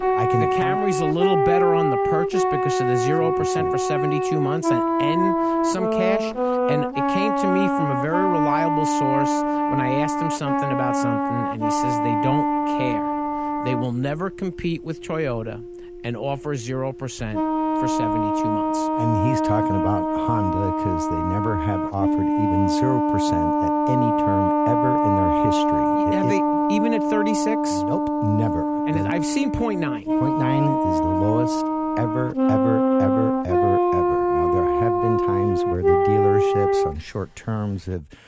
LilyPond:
\new Staff \with { instrumentName = "saxophone" } { \time 4/4 \tempo 4 = 52 fis'4 g'4 fis'2 | e'4 a8 b8 cis'4 d'4~ | d'4 cis'4 d'2 | f'2. dis'4~ |
dis'2. d'4~ | d'1~ | d'2 dis'2 | c'4 f'2 g'4 | }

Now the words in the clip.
I can The Camry's a little better on the purchase because of the zero percent for seventy two months and and some cash. And it came to me from a very reliable source when I asked him something about something, and he says they don't care. They will never compete with Toyota and offer zero percent for seventy two months. And he's talking about Honda because they never have offered even 0% at any term ever in their history. Have It- they even at thirty six? Nope, never. And The- I've seen point nine. Point nine is the lowest ever, ever, ever, ever, ever. Now, there have been times where the dealerships on short terms have